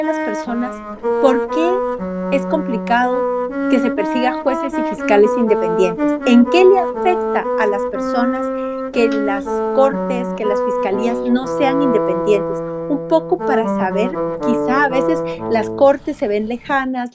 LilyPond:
\new Staff \with { instrumentName = "bassoon" } { \time 4/4 \tempo 4 = 121 dis'4 gis4 ais4 b4 | fis2 b4 cis'4 | dis'4 e'8 dis'8 cis'8 b8 a4 | d'8 cis'8 b4 a4 b4 |
c'2 cis'4 a4 | fis4 b4 b,4 e4~ | e2. a8 g8 | fis8 e8 d4 e4 a,4 | }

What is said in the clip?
a las personas por qué es complicado que se persiga jueces y fiscales independientes? ¿En qué le afecta a las personas que las cortes, que las fiscalías no sean independientes, un poco para saber, quizá a veces las cortes se ven lejanas,